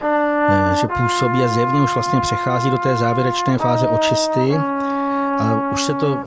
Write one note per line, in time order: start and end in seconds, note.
0.01 0.89 D4
0.89 3.57 F4
3.59 4.48 D#4
4.48 6.26 C#4